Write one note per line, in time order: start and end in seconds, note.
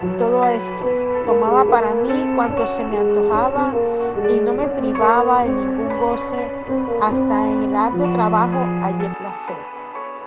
0.01 0.82 F#3
0.82 1.24 B3
1.26 1.45 A#3
1.45 1.66 G#3
1.68 2.07 A#3
2.07 2.48 C4
2.49 2.91 C#4
2.91 3.32 G#3
3.33 3.54 C#4
3.55 3.72 C4
3.72 4.14 A#3
4.15 4.57 G#3
4.61 4.78 C#4
4.78 4.98 C4
4.98 5.40 A#3
5.45 5.82 C4
5.82 6.65 C#4
6.68 6.87 C4
6.87 7.08 A#3
7.10 7.92 C4
7.92 9.14 F3